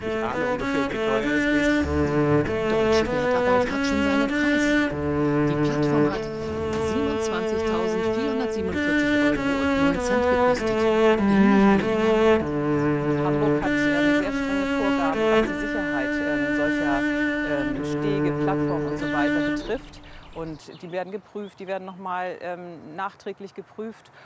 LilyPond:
\new Staff \with { instrumentName = "cello" } { \time 4/4 \tempo 4 = 98 a8 b8 cis'8 a8 d'4 d4 | a4 b4 cis'4 d'4 | d2 a2~ | a2~ a16 d'4 cis'8.~ |
cis'16 b4 a4 g4 a8.~ | a16 d2 d'4 cis'8.~ | cis'8. a8 d'2~ d'8.~ | d'4 d2 d'4 | }